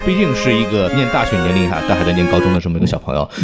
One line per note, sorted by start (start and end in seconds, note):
0.00 0.85 G#3
0.00 1.28 G#4
0.00 0.85 C5
0.00 0.87 D#5
0.85 1.06 C#4
0.85 1.72 C#5
0.85 1.30 F5
1.08 1.29 C4
1.29 1.70 A#3
1.29 1.51 F#4
1.29 1.49 F#5
1.49 1.73 F4
1.49 1.71 A#5
1.70 2.13 C4
1.70 2.14 D#4
1.70 2.16 D#5
1.70 2.57 G#5
2.14 2.57 C#4
2.14 2.57 F4
2.14 2.36 C#5
2.36 2.57 B4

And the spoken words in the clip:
毕竟是一个念大学年龄哈，但还在念高中的这么一个小朋友。